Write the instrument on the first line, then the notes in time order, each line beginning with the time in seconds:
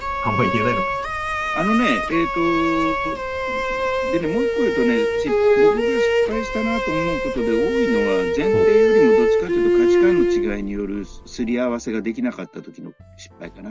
viola
0.00 C#5
1.03 D#5
2.11 C#5
3.16 C5
4.22 A#4
5.27 G#4
5.77 A#4
6.31 C5
7.37 A#4
8.40 A4
9.47 F4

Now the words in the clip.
あんまり言えないのかな？あのね、えっ、ー、と、でね、もう一個言うとね、僕が失敗したなと思うことで多いのは、前提よりもどっちかというと価値観の違いによるすり合わせができなかった時の失敗かな。